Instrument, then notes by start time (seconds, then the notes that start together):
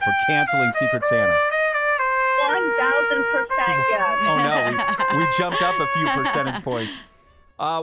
trumpet
0.00 G5
0.47 F5
0.74 D#5
1.01 D5
1.50 D#5
1.73 D5
1.98 C5
2.48 A#4
3.49 C5
3.98 C#5
4.50 D#5
4.72 C#5
4.98 C5
5.51 C#5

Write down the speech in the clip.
for canceling Secret Santa? One thousand percent yes. Oh no, we, we jumped up a few percentage points. Uh,